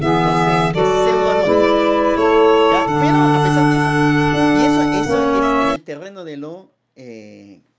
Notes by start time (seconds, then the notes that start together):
0.00 E3 B3 G#4 E5
0.72 F#3 F#4 A4 D5
1.43 G#3 E4 B4
2.16 A3 A4 C#5
2.86 D3 D4 F#5
4.33 D4
5.06 A#3 C#4 C#5
5.42 E5